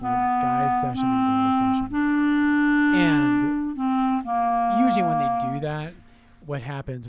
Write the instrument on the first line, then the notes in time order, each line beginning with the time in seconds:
clarinet
0.00 B3
0.94 C4
1.90 D4
3.75 C4
4.24 A#3